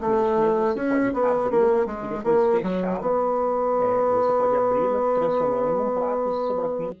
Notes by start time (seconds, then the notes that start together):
0.00 A3
0.75 C#4
1.13 B3
1.50 A#3
1.85 G#3
2.23 A#3
2.62 F#3
3.00 B3